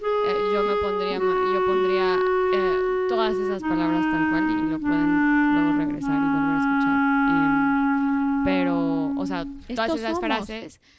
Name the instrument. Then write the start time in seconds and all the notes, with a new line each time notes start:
clarinet
0.00 G#4
1.16 F#4
3.59 D#4
4.79 D4
5.98 C#4